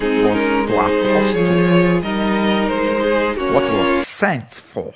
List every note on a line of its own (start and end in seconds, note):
0.00 1.00 G#3
0.00 0.32 C4
0.00 0.68 D#4
0.00 0.33 G#4
0.32 0.66 C#4
0.32 0.66 A#4
0.66 1.34 D#4
0.66 2.03 G#4
0.66 1.33 C5
1.01 1.34 G3
1.33 2.01 F3
1.33 2.03 F4
1.33 2.01 C#5
2.02 2.68 G3
2.02 3.38 D#4
2.02 3.02 A#4
2.02 2.67 D#5
2.67 3.36 G#3
2.67 3.35 C5
3.02 3.36 G#4
3.36 4.03 A#3
3.36 4.04 C#4
3.36 3.70 F#4
3.36 4.04 C#5
3.72 4.04 F4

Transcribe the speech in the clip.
was to apostle what was sent for